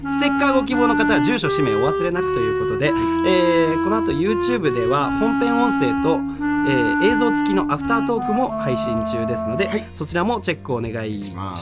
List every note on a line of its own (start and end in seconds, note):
0.00 0.67 C#4
0.67 1.38 D4
1.41 2.11 G4
2.12 2.82 F#4
2.82 4.23 E4
4.23 4.58 F4
4.60 4.96 F#4
4.98 6.36 C#4
6.36 7.76 D4
7.76 8.11 C#4
8.12 8.46 B3
8.46 9.87 A3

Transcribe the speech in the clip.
ステッカーご希望の方は住所氏名お忘れなくということで、えーこの後 YouTube では本編音声と えー映像付きのアフタートークも配信中ですので、はい。そちらもチェックお願いします。